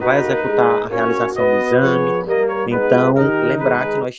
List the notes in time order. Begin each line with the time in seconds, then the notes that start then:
0.00 B3 D#4 F#4 B4
0.23 A#3
0.46 G#3 G#4
0.89 A#3 C#4 F#4 C#5
1.35 B3 D#5
1.79 F3 G#4 C#5
2.25 G3 A#3 A#4 D#5
2.47 C#5
2.70 G#3 B3 D#4 B4
2.91 F4
3.14 D#3 D#4 G4 A#4
3.59 G#3 G#4 B4